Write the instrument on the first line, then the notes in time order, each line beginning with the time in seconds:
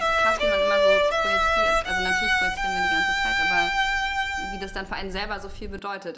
violin
0.00 E5
0.39 D5
1.11 E5
1.84 F#5
2.56 G5